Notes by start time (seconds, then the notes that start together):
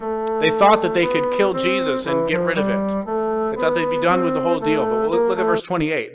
0.00 A3
1.00 B3
1.52 C4
2.05 E3
2.31 F3
2.54 G3
3.05 A3
3.55 B3
4.08 C4
4.60 A3
5.10 A#3
5.34 A3